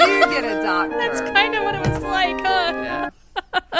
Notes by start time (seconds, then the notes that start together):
0.00 D4 F4 A#4 F5
0.44 D#4 G5
0.89 A#3 D4 G#5
1.10 C4 D#4
1.33 D4 F4
1.56 A#3 D4
1.75 D#4 G5
2.00 D4 F4 G#5
2.21 C4 G4 D#5 A#5
2.46 A#3 D5
2.65 C4 D#5 G#5
2.88 D4 F4 F5